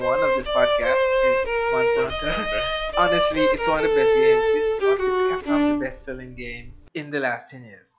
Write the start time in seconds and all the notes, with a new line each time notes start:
0.00 C5
0.45 D5
0.83 C5
1.45 A#4
2.09 D#5
2.92 D5
3.35 C5
3.57 A#4
3.77 A4
4.79 G4
4.99 F#4
5.45 D4